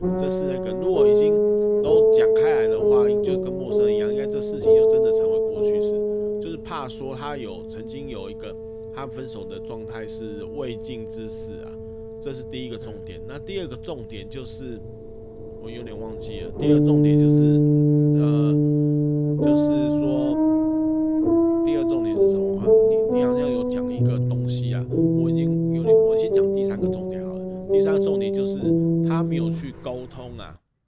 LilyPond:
\new Staff \with { instrumentName = "tuba" } { \time 4/4 \tempo 4 = 65 fis4 gis4 a4 gis8 fis8 | gis4 a4 gis4 a4~ | a1~ | a1~ |
a2 d2~ | d4 d'4 dis'4 e'4 | g8 a8 b4 b,4 e4 | a8 g8 fis4 g4 e4 | }